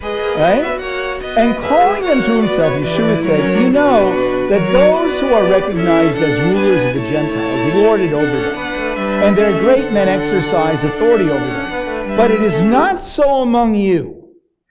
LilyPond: <<
  \new Staff \with { instrumentName = "violin" } { \time 4/4 \tempo 4 = 149 dis''4. e''8 fis''4 dis''4 | e''4 fis''4 d''8 cis''8 d''4 | cis''4~ cis''16 b'2 cis''8.~ | cis''16 d''2 e''4 fis''8.~ |
fis''16 gis''4 a''2~ a''8.~ | a''16 fis''2 e''4.~ e''16~ | e''16 fis''2.~ fis''16 e''8 | fis''2 e''2 | }
  \new Staff \with { instrumentName = "violin" } { \time 4/4 b'2 cis''4 b'4~ | b'4 cis''4 b'2 | ais'4~ ais'16 fis'2 ais'8.~ | ais'16 b'2 a'4.~ a'16~ |
a'16 b'4 cis''2~ cis''8.~ | cis''16 a'4 b'2 a'8.~ | a'1~ | a'4 b'2 a'8 g'8 | }
  \new Staff \with { instrumentName = "viola" } { \time 4/4 gis'4 fis'2. | gis'4 fis'2~ fis'16 g'16 e'8~ | e'16 cis'8 d'16 e'16 d'2 fis'8.~ | fis'4~ fis'16 g'4 e'4 d'8.~ |
d'4~ d'16 e'2~ e'8.~ | e'16 d'2. cis'8.~ | cis'16 d'2.~ d'8.~ | d'2. cis'4 | }
  \new Staff \with { instrumentName = "cello" } { \time 4/4 gis8 ais8 b4 ais4 b4 | ais8 gis8 ais4 b4 e4 | fis4~ fis16 b,2 fis8.~ | fis16 b2 cis'4 d'8.~ |
d'16 b4 a2~ a8.~ | a16 d'8 cis'8 b8 a8 g4 a8.~ | a16 d2~ d8. d'4~ | d'8 cis'8 b8 a8 g4 a4 | }
>>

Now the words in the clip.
Right? And calling them to himself, Yeshua said, You know that those who are recognized as rulers of the Gentiles lord it over them, and their great men exercise authority over them. But it is not so among you.